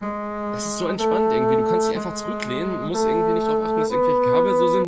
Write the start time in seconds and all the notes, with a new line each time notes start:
0.00 G#3
0.97 A3
1.94 G#3
2.93 A3
3.89 B3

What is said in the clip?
es ist so entspannt irgendwie. Du kannst dich einfach zurücklehnen, musst irgendwie nicht darauf achten, dass irgendwelche Kabel so sind,